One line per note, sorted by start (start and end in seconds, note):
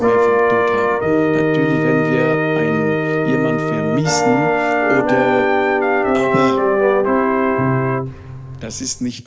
0.00 1.01 A#3
0.00 1.01 F4
0.00 4.79 A#4
0.00 1.00 D5
1.00 4.04 D#3
1.00 4.03 G4
1.00 4.03 D#5
4.03 5.03 A#3
4.03 6.18 D4
4.03 5.05 F5
4.81 5.06 G#4
5.03 6.04 B3
5.03 8.09 G4
5.03 5.81 G5
5.81 6.03 F5
6.03 6.55 C4
6.03 6.54 E5
6.19 6.78 C4
6.57 7.06 G3
6.57 7.05 D5
6.78 7.04 B3
7.04 7.56 C4
7.04 8.05 E4
7.04 8.05 C5
7.57 8.08 C3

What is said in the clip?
mehr vom Tod haben. Natürlich, wenn wir einen, jemanden vermissen oder, aber das ist nicht